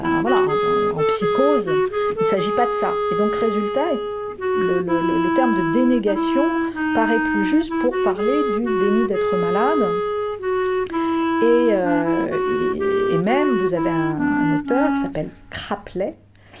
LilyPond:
\new Staff \with { instrumentName = "clarinet" } { \time 4/4 \tempo 4 = 127 e'8 fis'8 gis'4 a'8 gis'4 fis'8 | gis'8 a'8 gis'2.~ | gis'4~ gis'16 fis'4 e'4.~ e'16~ | e'8. dis'16 e'4~ e'16 dis'4.~ dis'16~ |
dis'16 e'8 fis'8 gis'4 fis'4 gis'8.~ | gis'2 fis'4 e'4~ | e'4 d'8 e'8 fis'4 g'4 | fis'4 e'4 d'4 cis'4 | }